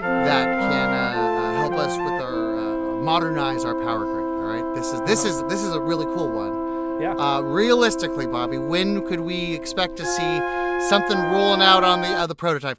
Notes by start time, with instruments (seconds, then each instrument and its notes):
0.00 bassoon F3, saxophone C4, oboe A4, trumpet F5
0.56 bassoon G3, oboe A#4
1.09 bassoon A3, saxophone F4, oboe C5, trumpet A5
1.68 bassoon F3, trumpet G5
1.98 trumpet A5
2.21 bassoon C4, saxophone E4, trumpet G5
9.99 saxophone F4, bassoon F4, trumpet G#5
11.11 bassoon D#4, trumpet G5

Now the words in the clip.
that can uh, uh, help us with our uh, modernize our power grid. All right, this is this is this is a really cool one. Yeah. Uh, realistically, Bobby, when could we expect to see something rolling out on the uh, the prototype?